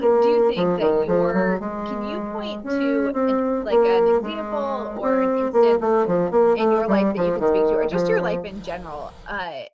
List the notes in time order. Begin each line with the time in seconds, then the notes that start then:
0.00 A#3
0.56 F3
0.79 D#3
1.07 F3
1.33 F#3
1.59 G#3
2.63 C#4
3.12 C4
3.70 A#3
4.22 G#3
5.01 C4
5.52 A#3
5.80 A3
6.07 F3
6.31 A#3
6.57 A3
6.87 G3
7.16 F3
7.39 D#3
7.91 F3